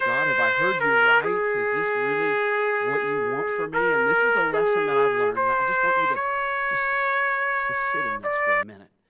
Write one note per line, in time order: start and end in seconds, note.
0.00 0.80 C5
0.80 1.21 A#4
1.24 3.70 G#4
3.73 4.52 A#4
4.52 5.34 G#4
5.36 6.15 C5
6.15 8.20 C#5
8.23 8.63 D5